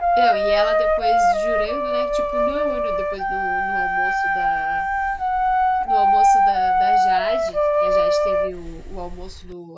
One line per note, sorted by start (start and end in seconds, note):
0.00 0.32 F5
0.32 0.99 D#5
1.00 1.33 F5
1.33 1.66 D#5
1.66 3.16 D5
3.17 5.17 G5
5.17 5.84 F#5
5.85 6.52 G5
6.52 7.18 F#5
7.18 7.51 E5
7.52 8.52 D5